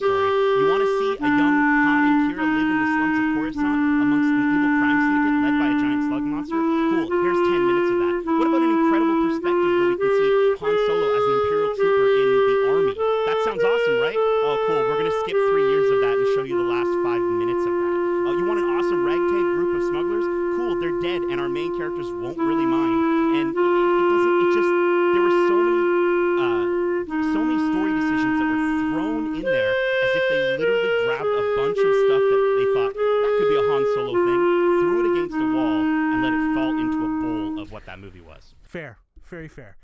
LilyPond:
\new Staff \with { instrumentName = "clarinet" } { \time 4/4 \tempo 4 = 51 g'4 d'4 dis'4 d'4~ | d'4. e'8 f'4 e'4 | f'8 g'8 gis'4 g'4 a'8 ais'8 | a'4 g'4 f'2~ |
f'2. e'4 | f'2. dis'4~ | dis'4 c''4 ais'8 gis'8 g'4 | gis'4 f'4 dis'2 | }